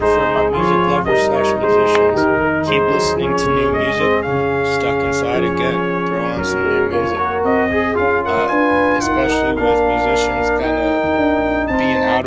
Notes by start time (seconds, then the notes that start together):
0.00 G#3 D#4 G#4 C5
0.53 F3 F4 C#5
1.04 G3 D#4 A#4 D#5
1.34 C#5
1.61 G#3 G#4 C5
2.12 D#3 G4 A#4
2.40 A#4
2.65 G#3 G#4 C5
2.90 F#3
3.16 F3 C#4
3.23 C#5
3.44 C#3
3.72 G#3 D#5
3.97 C4
4.22 C#3 C#4 F5
5.31 F3 C#5
6.35 F#3 F#4 A#4
6.63 G#3
6.90 A#3 F4 C#5
7.16 F#4 A#4
7.44 C4 D#5
7.71 G#4
7.94 C#4 F4 F5
8.24 A#4 F#5
8.48 D4 B4 G#5
9.01 D#4 A#4 F#5
9.28 D#4
9.56 A#3 D4 F5
10.60 D#4 G5
11.16 D4
11.67 C4 C5 A5